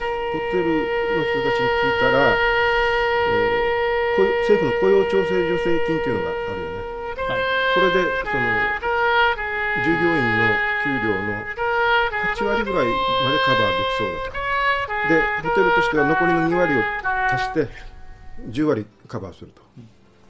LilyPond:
\new Staff \with { instrumentName = "oboe" } { \time 4/4 \tempo 4 = 109 ais'1~ | ais'1~ | ais'1~ | ais'4 c''2 gis'4 |
ais'4 gis'2.~ | gis'4 ais'4 gis'8 ais'8 c''4~ | c''2 cis''4 gis'4 | ais'4 fis'4 gis'4 fis'4 | }